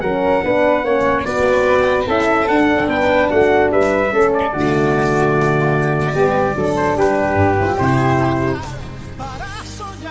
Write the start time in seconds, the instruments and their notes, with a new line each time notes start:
0.00 tuba F#3, horn C#4, flute A#4, trumpet F#5
0.43 tuba B3, horn D4, flute B4
0.84 tuba A#3, horn C#4, flute C#5
1.24 tuba B3, horn F#4, flute B4, trumpet D5
2.06 tuba C#4, horn E4, flute A4, trumpet E5
2.47 tuba D4, horn D4, trumpet F#5
2.87 tuba B3, flute B4, trumpet G5
3.30 tuba A3, flute F#4, trumpet F#5
3.71 tuba G3, flute B4, trumpet E5
4.10 tuba A3, horn C#4, flute A4
4.34 trumpet D5
4.52 tuba D3, horn A3, flute F#4
6.14 tuba G3, horn B3, flute G4
6.55 tuba F#3, horn D4, flute A4
6.76 trumpet C5
6.95 tuba G3, flute G4, trumpet B4
7.34 tuba G2
7.59 horn E4
7.66 horn F4
7.78 tuba C3, horn E4, trumpet C5